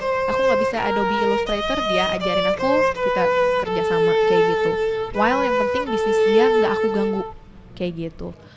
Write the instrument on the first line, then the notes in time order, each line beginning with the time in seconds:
violin
0.00 C5
0.76 A#4
1.46 D#5
2.20 D5
2.58 C5
2.95 B4
3.65 A4
5.14 B4
5.85 A4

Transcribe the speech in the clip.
aku nggak bisa Adobe Illustrator dia ajarin aku kita kerja sama kayak gitu while yang penting bisnis dia nggak aku ganggu kayak gitu